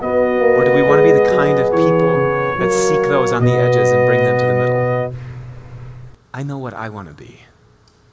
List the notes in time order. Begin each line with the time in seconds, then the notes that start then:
0.00 B3 F#4 D#5
0.39 A#3
0.85 G#3 G#4
1.28 F#3
1.71 E3 C#5
2.13 C#3
2.56 F#3 A#3 F#4
3.39 B2 B3 D#5